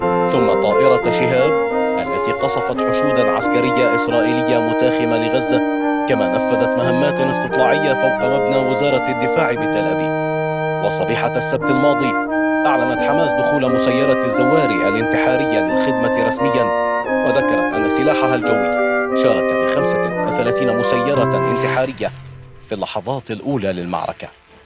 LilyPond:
<<
  \new Staff \with { instrumentName = "trumpet" } { \time 4/4 \tempo 4 = 88 f''1 | dis''4 f''4 g''2~ | g''2 gis''4 g''4 | f''2 g''2~ |
g''4 f''4 g''2 | dis''4 f''4 g''4 a''4 | ais''4 gis''4 g''4 f''4 | dis''4 d''8 dis''16 f''16 d''4 c''4 | }
  \new Staff \with { instrumentName = "horn" } { \time 4/4 a'8 ais'8 c''8 a'8 ais'4 gis'8 ais'8 | c''4 ais'2.~ | ais'4 c''2 ais'8 dis''8 | c''4 ais'2.~ |
ais'2~ ais'8 c''8 d''4 | c''4. ais'4. c''4 | d''4 c''4 ais'8 c''8 d''4 | c''4. b'16 a'16 b'4 g'4 | }
  \new Staff \with { instrumentName = "trombone" } { \time 4/4 c'4 f'8 dis'8 cis'8 dis'8 f'8 fis'8 | gis'4 f'4 dis'2~ | dis'8 d'8 dis'4. d'8 dis'4~ | dis'4 d'4 dis'2~ |
dis'4 f'4 dis'4 d'4 | g'4 f'4 dis'2 | f'4 dis'8 f'8 g'4 gis'8 g'8~ | g'4 gis'8 d'8 g'8 f'8 e'4 | }
  \new Staff \with { instrumentName = "tuba" } { \time 4/4 f8 g8 a8 f8 ais8 c'8 cis'4 | c'4 d'4 dis'2 | d'4 c'4 f4 g4 | gis4 ais4 dis2~ |
dis4 d'4 dis'4 b4 | c'4 d'4 dis'4 c'4 | ais4 c'8 d'8 dis'4 b4 | c'4 f4 g4 c4 | }
>>